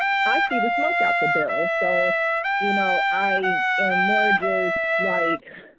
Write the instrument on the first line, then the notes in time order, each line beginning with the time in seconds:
trumpet
0.00 G5
0.50 F5
1.48 E5
2.43 G5
3.42 F#5
3.90 G5
4.41 E5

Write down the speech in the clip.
I see the smoke out the barrel. So, you know, I am more just like